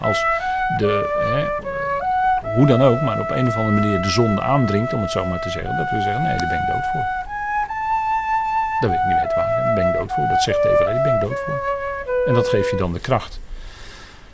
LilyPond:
\new Staff \with { instrumentName = "flute" } { \time 4/4 \tempo 4 = 149 e''4 fis''4 d''2 | cis''4 fis''4 e''2~ | e''1~ | e''2 fis''2~ |
fis''2 gis''4 a''4~ | a''2 fis''4 e''4~ | e''4 fis''4 d''4 e''4 | cis''2 b'2 | }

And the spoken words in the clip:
als de, hè, hoe dan ook, maar op een of andere manier de zonde aandringt, om het zo maar te zeggen, dat we zeggen: nee, daar ben ik dood voor. Daar weet ik niet mee te maken. Daar ben ik dood voor. Dat zegt de evangelie, daar ben ik dood voor. En dat geeft je dan de kracht